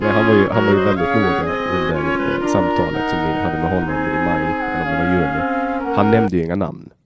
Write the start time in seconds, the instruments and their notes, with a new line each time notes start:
0.00 bassoon C#4, clarinet F4, oboe G#4, flute C#5
0.49 bassoon F#3, clarinet F#4, oboe A#4
0.72 oboe C5, flute D#5
0.95 bassoon C#4, clarinet G#4, oboe C#5, flute F5
1.20 flute F#5
1.41 bassoon C4, oboe D#5, flute G#5
1.69 clarinet F#4
1.92 bassoon C#4, clarinet F4, oboe C#5
2.18 oboe B4
2.40 bassoon D4, oboe A#4, flute A#5
2.90 clarinet D#4, bassoon D#4, flute F#5
3.85 bassoon C4, oboe G#4, flute G#5
4.59 flute F#5
4.83 clarinet C#4, bassoon C#4, flute F5
5.36 bassoon C4
5.79 bassoon A#3, oboe A#4, flute F#5